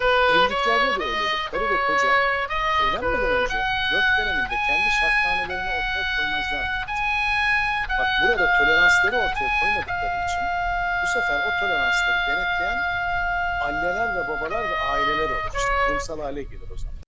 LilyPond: \new Staff \with { instrumentName = "oboe" } { \time 4/4 \tempo 4 = 120 b'4 cis''4 dis''4 cis''4~ | cis''4 dis''4 b'4 fis''4~ | fis''4 gis''2 fis''4~ | fis''4.~ fis''16 gis''2 fis''16~ |
fis''8. f''4. fis''8 gis''4 f''16~ | f''1~ | f''1~ | f''4 dis''2 cis''4 | }